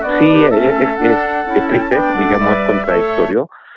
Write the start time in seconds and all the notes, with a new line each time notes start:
0.00 B3 D4 F#4 D5
0.28 D4 G4
0.50 A3 C#4 A4 E5
0.96 D4 F#5
1.45 C#4 E4
1.71 G5
1.81 A5
1.90 B3 D4 D5 G5
2.13 A3 F#5
2.38 G3 B4 E5
2.85 A3 A4 C#5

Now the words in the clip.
sí, es, es, es triste, digamos, es contradictorio,